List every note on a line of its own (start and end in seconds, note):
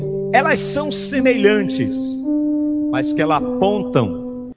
0.00 1.13 G3
1.13 2.23 C4
2.23 3.36 D4
3.38 4.51 B3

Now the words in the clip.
elas são semelhantes, mas que elas apontam